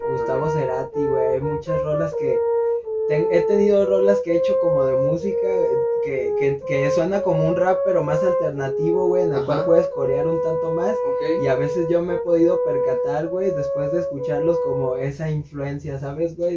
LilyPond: \new Staff \with { instrumentName = "horn" } { \time 4/4 \tempo 4 = 127 ais'2 a'4 ais'8 c''8 | d''8 ais'4. a'2 | b'4 c''2 ais'4~ | ais'4 gis'4 c''4 cis''4~ |
cis''4 c''4 gis'2 | cis''4 b'2.~ | b'4. ais'8 b'2 | cis''2 b'2 | }